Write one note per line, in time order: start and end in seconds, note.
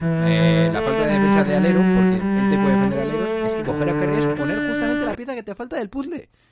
0.00 0.74 E3
0.74 1.08 A3
1.08 1.45 G3
1.46 2.19 F#3
2.20 2.91 G3
2.91 3.64 A3
3.67 4.37 D3
4.37 5.10 D4